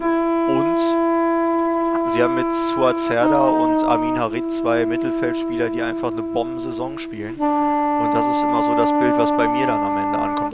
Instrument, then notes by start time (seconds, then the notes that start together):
saxophone
0.00 E4
3.17 D#4
4.22 E4
7.35 D4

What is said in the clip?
Und Sie haben mit Suat Serdar und Amin Harit zwei Mittelfeldspieler, die einfach eine Bombensaison spielen. Und das ist immer so das Bild, was bei mir dann am Ende ankommt.